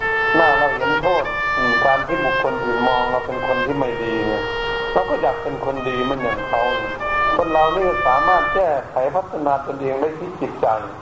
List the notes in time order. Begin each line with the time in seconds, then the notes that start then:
0.00 A4
0.80 A#4
1.02 C5
1.23 D5
2.07 C5
2.45 A#4
3.31 C5
3.68 A#4
5.75 D#5
6.18 C#5
6.37 C5
6.99 D5
7.40 D#5
7.80 D5